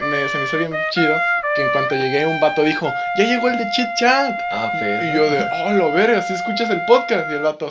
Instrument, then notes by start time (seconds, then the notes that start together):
trumpet
0.00 D5
0.71 D#5
0.95 F5
1.43 D5
1.89 G5
2.84 F5